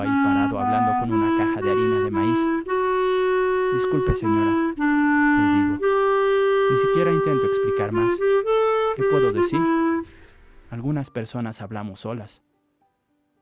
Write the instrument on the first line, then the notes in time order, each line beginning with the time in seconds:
clarinet
0.00 C#4
0.55 B3
1.07 E4
1.58 F#4
2.10 E4
2.66 F#4
4.20 E4
4.77 D4
5.79 G4
7.90 F4
8.17 G4
8.43 A4
8.97 G4
9.34 F4
9.50 E4